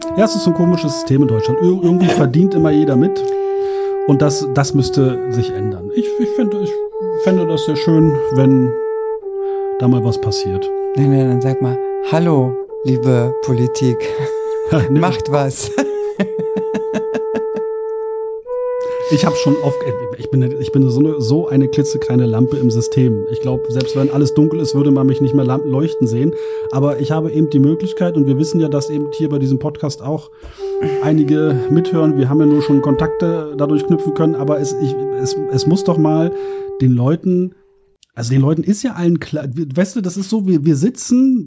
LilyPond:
\new Staff \with { instrumentName = "horn" } { \time 4/4 \tempo 4 = 52 e'4 a'8 f'8 g'2 | fis'4 gis'4 a'2 | g'2. a'4~ | a'4. gis'8 a'2 |
b'4. a'2~ a'8~ | a'1~ | a'2~ a'8 g'8 fis'4 | a'4 g'2. | }